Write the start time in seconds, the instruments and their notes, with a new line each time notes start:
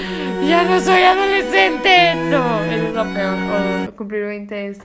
0.00 cello F#3, viola F#4, violin A#4 F#5
0.97 cello B3, viola D#4, violin B4
1.95 cello E3, viola E4, violin G#5
2.45 viola D#4
2.93 cello F#3, viola C#4, violin F#5
3.17 violin A#4